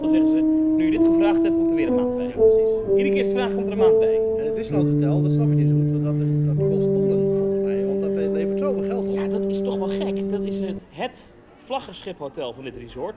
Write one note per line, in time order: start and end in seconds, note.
0.00 0.94 D#4
0.95 1.87 E4
1.87 2.34 B3
2.37 2.84 A3
2.86 3.76 G3
3.76 4.69 A3
4.69 6.56 D3
6.56 10.78 G3